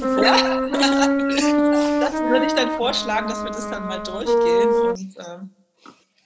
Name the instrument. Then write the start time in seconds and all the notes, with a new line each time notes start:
bassoon
0.00 C4
0.69 C#4
1.39 D4
2.11 D#4
2.82 G#3
4.24 A#3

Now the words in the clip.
Ja, das würde ich dann vorschlagen, dass wir das dann mal durchgehen. Und ähm,